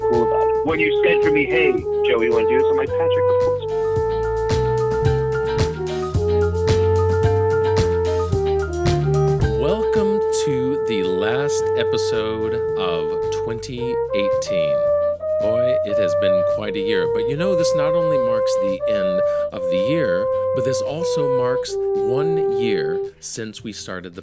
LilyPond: \new Staff \with { instrumentName = "horn" } { \time 4/4 \tempo 4 = 83 a'4 gis'4 fis'8 gis'8 a'4 | b'4 a'2. | fis'8 gis'8 a'2~ a'8 g'8 | f'8 g'8 a'2.~ |
a'2. ais'8 c''8 | d''4 dis''4 d''4 ais'4 | c''2 d''4 c''4~ | c''4 b'4 g'2 | }